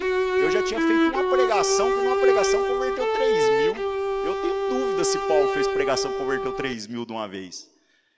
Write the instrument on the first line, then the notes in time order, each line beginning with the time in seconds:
violin
0.00 F#4
0.76 E4
1.15 F#4
1.51 G4
2.99 A4
3.76 G4